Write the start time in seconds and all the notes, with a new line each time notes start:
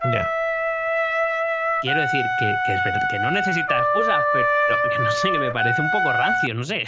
0.00 E5
1.86 F#5
3.68 D5
5.57 F#5